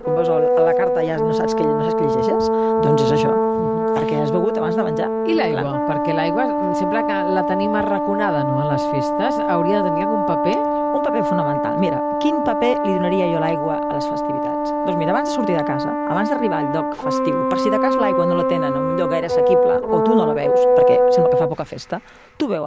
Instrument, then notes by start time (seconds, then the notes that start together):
trombone
0.00 B3
1.12 A3
5.66 D4
17.00 C4
19.26 B3
19.84 A3
20.39 B3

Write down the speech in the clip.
quan veus la carta ja no saps què, no saps què llegeixes? Doncs és això, perquè has begut abans de menjar. I l'aigua, perquè l'aigua mm, sembla que la tenim arraconada, no?, a les festes. Hauria de tenir algun paper? Un paper fonamental. Mira, quin paper li donaria jo a l'aigua a les festivitats? Doncs mira, abans de sortir de casa, abans d'arribar al lloc festiu, per si de cas l'aigua no la tenen a un lloc gaire assequible o tu no la veus, perquè sembla que fa poca festa, tu beu